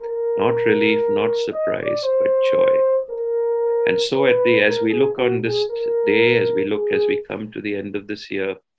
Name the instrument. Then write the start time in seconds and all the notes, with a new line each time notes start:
horn
0.00 A#4
1.52 D#5
1.81 D5
2.03 C5
3.08 A#4
4.14 B4
4.67 A#4
4.89 G#4
5.17 F#4
5.45 G#4
5.69 A#4
6.73 G#4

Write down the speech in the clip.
Not relief, not surprise, but joy. And so at the as we look on this day, as we look as we come to the end of this year,